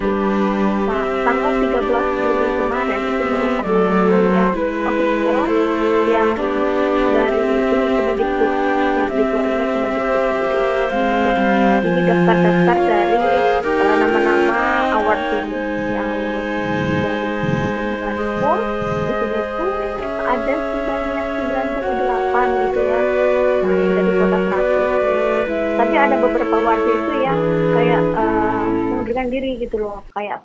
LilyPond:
<<
  \new Staff \with { instrumentName = "flute" } { \time 4/4 \tempo 4 = 66 b'4 e''4 d''4 e''4 | d''8 c''8 b'4 c''4 d''4 | e''4 g''4 e''2 | f''4 gis''4 f''4 g''4~ |
g''4 gis''2. | dis''2 e''2 | fis''4 d''4 cis''4 d''4 | e''4 cis''4 b'4 a'4 | }
  \new Staff \with { instrumentName = "clarinet" } { \time 4/4 g'1 | a'4 b'4 a'4 g'4~ | g'2. c''4~ | c''2 cis''8 c''8 ais'4 |
dis''8 cis''8 c''2.~ | c''2 cis''2~ | cis''4 b'4 ais'4 b'4~ | b'4 a'4 gis'4 e'4 | }
  \new Staff \with { instrumentName = "viola" } { \time 4/4 d'4 c'4 d'4 c'8 b8 | a4 e'2 d'4 | c'4 d'4 c'4 g'4 | c'4 f'4. gis'8 g'8 f'8 |
dis'1 | gis'1 | fis'1 | e'2 d'4 cis'4 | }
  \new Staff \with { instrumentName = "cello" } { \time 4/4 g4 c'4 b4 c'4 | fis4 gis4 a4 b4 | c'4 b4 c'4. ais8 | gis8 g8 f4 ais4 dis'8 cis'8 |
c'8 ais8 gis2.~ | gis2 cis'2 | ais4 b4 fis4 b8 a8 | gis4 a4 e4 a,4 | }
>>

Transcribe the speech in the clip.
sih. Tanggal 13 Juli kemarin itu baru pengumuman yang official yang dari ini Kemendikbud yang dikeluarkan oleh Kemendikbud sendiri begitu. Ini daftar-daftar dari uh, nama-nama awardee yang lulus dari Stipendum Hungaricum di sini tuh ada sebanyak 98 gitu ya. Nah yang dari kuota 100 kayak gitu. Tapi ada beberapa awardee itu yang kayak uh, mengundurkan diri gitu loh. Kayak